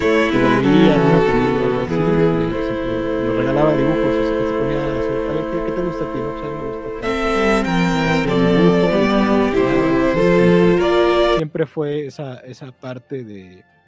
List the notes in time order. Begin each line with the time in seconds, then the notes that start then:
0.00 A3 E4 C#5
0.30 G#3 B3 B4
0.62 F#3 C#4 F#4 A4
0.94 E3
1.25 D#3 B3
1.55 B2
1.87 E3 E4 G#4
2.49 A3 C5
7.02 C4 A4 E5
7.33 G3
7.64 F3 A#4 G5
7.92 E3
8.25 F3 A4 D5
8.90 G3 B3 G4
9.52 C3 E4 C5
10.15 F3 F4 A4
10.76 A#3 A#4 D5